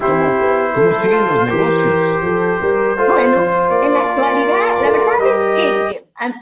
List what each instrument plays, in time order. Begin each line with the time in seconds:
0.00 tuba C4, trombone E4, horn G4, trumpet C5
0.40 tuba B3
0.74 tuba A3, horn A4
1.10 trombone F4
1.47 tuba E3, trombone G4, horn A#4
2.21 tuba F3, horn A4
2.60 tuba G3, horn A#4
2.96 tuba A3, trombone F4, horn C5
3.34 tuba F3
3.68 tuba A#3, trumpet D5
4.08 horn A#4
4.83 tuba A3
5.18 tuba G3, trombone G4, trumpet D#5